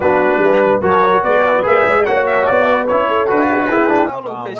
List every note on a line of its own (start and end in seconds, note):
0.00 0.38 B3
0.00 0.81 D4
0.00 0.42 F#4
0.00 0.81 B4
0.38 0.79 G3
0.38 0.81 B4
0.81 1.22 F#3
0.81 1.62 F#4
0.81 1.22 A#4
0.81 1.23 C#5
1.22 1.64 B3
1.22 2.04 B4
1.22 1.64 D5
1.62 1.85 A#3
1.62 2.03 G#4
1.62 2.05 E5
1.85 2.05 G#3
2.05 2.48 A#3
2.05 2.87 F#4
2.05 2.66 C#5
2.05 2.25 F#5
2.26 2.45 E5
2.45 2.90 B3
2.45 2.87 D5
2.66 3.07 B4
2.87 3.31 C#4
2.87 3.27 E4
2.87 3.28 C#5
3.07 3.48 A4
3.27 3.68 D4
3.27 3.68 F#4
3.27 4.10 B4
3.50 3.60 G#4
3.61 3.68 F#4
3.68 4.10 E4
3.68 3.87 E4
3.68 4.09 G#4
3.87 4.08 D4